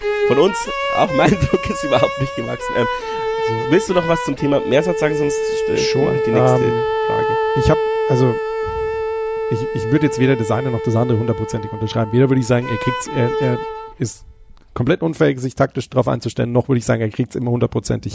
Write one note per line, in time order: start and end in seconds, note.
0.01 0.44 G#4
0.45 0.65 A#4
0.65 1.07 C#5
1.07 1.29 C5
1.30 2.59 C#5
2.59 3.00 B4
3.00 3.87 A4
3.89 4.32 B4
4.38 12.61 A4
12.61 13.05 B4
13.06 13.92 A4